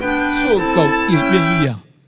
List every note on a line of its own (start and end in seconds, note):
0.00 0.56 B3
0.00 0.55 D4
0.00 0.56 B4
0.00 0.56 G5
0.55 1.12 C4
0.55 1.66 E4
0.55 1.12 A4
0.55 1.11 A5
1.11 1.66 C#4
1.11 1.66 E5
1.11 1.66 G5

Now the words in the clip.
做狗也愿意啊。